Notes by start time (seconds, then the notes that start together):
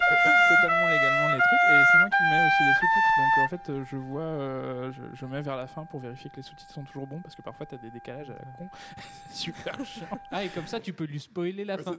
0.00 F5
0.68 E5
1.38 F5
2.11 G5
2.81 A5
3.50 G5